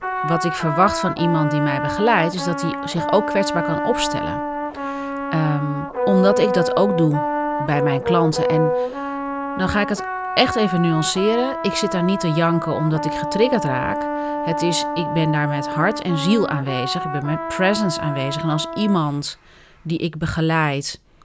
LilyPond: \new Staff \with { instrumentName = "trombone" } { \time 4/4 \tempo 4 = 101 fis'4 e'4 d'2 | cis'4 d'2. | cis'2 b2 | d'4 b8 ais8 b4 cis'4~ |
cis'8. fis'2 e'4~ e'16~ | e'4.~ e'16 d'2~ d'16~ | d'2. cis'4 | fis'4 e'2. | }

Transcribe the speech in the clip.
wat ik verwacht van iemand die mij begeleidt, is dat hij zich ook kwetsbaar kan opstellen. Um, omdat ik dat ook doe bij mijn klanten. En dan ga ik het echt even nuanceren. Ik zit daar niet te janken omdat ik getriggerd raak. Het is, ik ben daar met hart en ziel aanwezig. Ik ben met presence aanwezig. En als iemand die ik begeleid